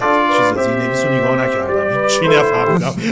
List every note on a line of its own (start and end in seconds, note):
0.00 0.54 D4
0.00 0.56 F4
0.00 0.28 A4
0.00 0.55 D5
0.28 0.56 B4
0.54 1.65 C4
0.54 2.22 G4
0.54 1.93 C5
0.54 1.67 E5
1.67 2.23 G3
1.67 2.23 D5
1.93 2.48 B4
2.23 2.77 A3
2.23 2.77 E4
2.23 2.77 C5
2.52 2.65 A4
2.65 2.77 G4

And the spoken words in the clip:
چیز زیرنویس رو نگاه نکردم. هیچ چی نفهمیدم.